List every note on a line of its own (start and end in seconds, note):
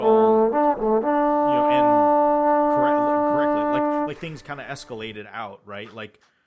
0.00 0.51 A3
0.51 0.77 D4
0.77 1.01 A3
1.01 4.11 D4